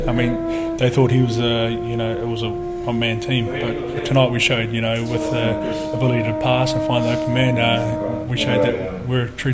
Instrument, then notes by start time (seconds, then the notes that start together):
horn
0.00 E4
0.82 F4
4.98 D#4
8.33 D4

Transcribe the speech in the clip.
I mean, they thought he was, a, you know, it was a one man team. But tonight we showed, you know, with the ability to pass and find the open man, uh, we showed that we're a true